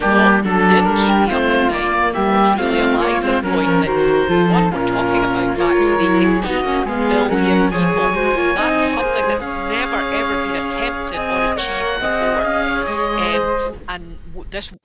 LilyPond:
<<
  \new Staff \with { instrumentName = "oboe" } { \time 4/4 \tempo 4 = 140 g'4 a'4 ais'4 c''4 | d''4 e''4 f''4 cis''8 c''8 | ais'4 c''2 ais'4~ | ais'4 cis''2 dis''4 |
f''4 fis''4 gis''2~ | gis''2 f''2~ | f''2 gis''4 fis''4~ | fis''4 f''4 dis''2 | }
  \new Staff \with { instrumentName = "flute" } { \time 4/4 d'4 a'4. g'8 f'4~ | f'4 g'4 f'2 | ais'2 a'4 f'4~ | f'4 ais'4. gis'8 fis'4 |
gis'4 ais'4 cis''4 c''8 cis''8 | dis''8. cis''16 c''4 cis''2~ | cis''2 dis''4 cis''4 | dis''4. cis''4. c''4 | }
  \new Staff \with { instrumentName = "viola" } { \time 4/4 ais4 d'2 c'4 | ais2 c'4 ais8 c'8 | cis'4 fis'4 f'8 dis'8 cis'4~ | cis'4 f'4 e'4 dis'8 cis'8 |
b4 cis'4 gis'4 fis'8 f'8 | dis'4 gis'2.~ | gis'2. ais'4 | gis'1 | }
  \new Staff \with { instrumentName = "cello" } { \time 4/4 g4 fis4 g4 a4 | ais4 g4 a4 ais8 gis8 | fis8 f8 dis4 f4 ais,4~ | ais,4 ais8 gis8 fis4 b8 ais8 |
gis4 fis4 f8 fis8 gis8 ais8 | c'4 ais8 gis8 cis'2~ | cis'2 c'4 ais4 | c'4 cis'4 gis2 | }
>>